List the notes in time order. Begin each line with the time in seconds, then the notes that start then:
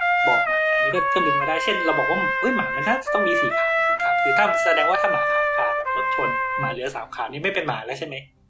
0.00 F5
0.46 D#5
0.94 C#5
1.40 C5
3.06 D5
3.50 E5
3.99 F5
4.46 E5
4.93 D5
5.85 C5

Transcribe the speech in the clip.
บอกมาเนี่ยอันนี้ก็ก็ดึงมาได้เช่น เราบอกว่าเอ้ยหมามันน่าจะต้องมีสี่ขาครับคือถ้าแสดงว่าถ้าหมาขาขาดแบบรถชนหมาเหลือสามขานี่ไม่เป็นหมาแล้วใช่ไหม